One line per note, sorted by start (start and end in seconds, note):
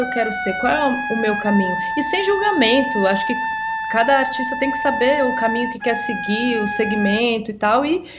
0.00 0.72 F#5
0.72 1.44 G#5
1.44 5.77 A5
5.80 7.21 G#5